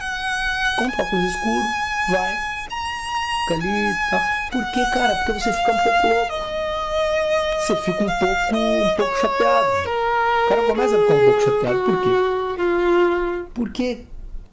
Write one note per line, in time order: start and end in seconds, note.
0.00 0.88 F#5
0.88 2.67 G#5
2.70 3.59 A#5
3.60 4.49 G#5
4.51 5.40 F#5
5.40 6.29 F5
6.29 8.07 D#5
8.07 8.52 F5
8.53 8.98 D#5
8.99 9.85 C#5
9.85 10.75 A#4
10.75 11.65 G#4
11.67 12.57 F#4
12.57 13.47 F4